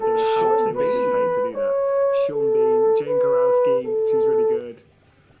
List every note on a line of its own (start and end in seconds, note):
0.00 0.74 A4
0.74 1.51 B4
1.54 2.31 C#5
2.31 3.06 A4
3.06 3.83 B4
3.84 4.61 A4